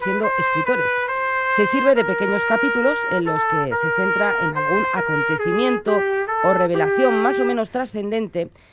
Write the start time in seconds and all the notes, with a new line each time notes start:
0.00 B4
0.22 C5
0.65 B4
1.08 C5
1.95 A#4
3.25 A4
3.71 A#4
4.54 C5
4.96 A#4
5.39 G#4
5.86 G4
6.27 A4
6.73 G4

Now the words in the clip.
siendo escritores. Se sirve de pequeños capítulos en los que se centra en algún acontecimiento o revelación más o menos trascendente